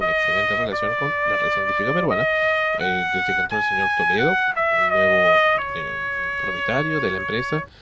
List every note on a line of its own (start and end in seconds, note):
0.00 0.69 D#5
0.71 2.09 D5
2.09 2.79 D#5
2.79 3.49 F#5
3.49 4.18 G#5
4.18 4.53 F#5
4.55 4.90 E5
4.90 5.58 D#5
5.58 7.67 C#5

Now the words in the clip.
una excelente relación con la red científica peruana. eh, desde que entró el señor Toledo, nuevo eh, propietario de la empresa,